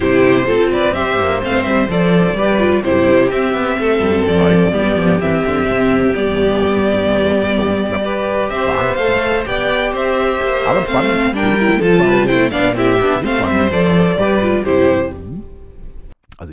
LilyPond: <<
  \new Staff \with { instrumentName = "violin" } { \time 4/4 \tempo 4 = 127 c''4. d''8 e''4 f''8 e''8 | d''2 c''4 e''4~ | e''4 d''2 e''4~ | e''4 d''2.~ |
d''2 e''4 f''4 | g''4 e''2 f''4 | g''4 a''4 g''8 f''8 e''4 | f''8 e''8 d''2 c''4 | }
  \new Staff \with { instrumentName = "violin" } { \time 4/4 g'4 a'8 b'8 c''2~ | c''4 b'4 g'2 | a'2 g'2~ | g'1~ |
g'4 b'4 c''2 | d''4 c''2. | ais'4 a'8 b'8 c''8 d''8 g'4 | c''2 b'4 g'4 | }
  \new Staff \with { instrumentName = "viola" } { \time 4/4 e'4 f'4 g'4 c'4 | a'4 g'8 f'8 e'4 c'4~ | c'2 b4 c'4~ | c'4 b2.~ |
b4 g'2 a'4 | g'2. c'4 | d'8 e'8 f'4 e'8 d'8 e'8 d'8 | c'4 a'4 g'8 f'8 e'4 | }
  \new Staff \with { instrumentName = "cello" } { \time 4/4 c4 c'4. ais8 a8 g8 | f4 g4 c4 c'8 b8 | a8 g8 f4 g8 f8 e8 d8 | c4 g2.~ |
g2 c'8 b8 a4 | b4 c'4 ais4 a4 | g4 f8 g8 a8 b8 c'8 b8 | a8 g8 f4 g4 c4 | }
>>